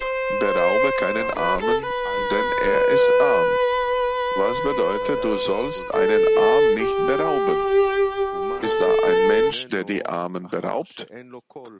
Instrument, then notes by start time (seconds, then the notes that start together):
violin
0.00 C5
1.36 B4
1.60 A4
1.82 B4
5.91 A4
6.79 G4
8.61 A4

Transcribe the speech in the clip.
beraube keinen Armen, denn er ist arm. Was bedeutet, du sollst einen Arm nicht berauben? Ist da ein Mensch, der die Armen beraubt?